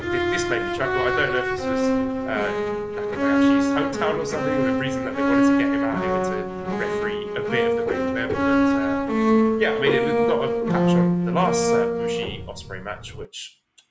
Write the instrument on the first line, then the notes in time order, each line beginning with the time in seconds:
double bass
0.00 F4
0.80 F#4
1.58 C4
2.35 G#3
3.15 C#4
3.93 G#3
4.35 C4
5.13 C#4
5.93 F#3
6.71 G#3
7.49 A#3
7.90 C4
8.33 C#4
9.08 A3
9.90 A#3
10.68 F3
11.43 A#3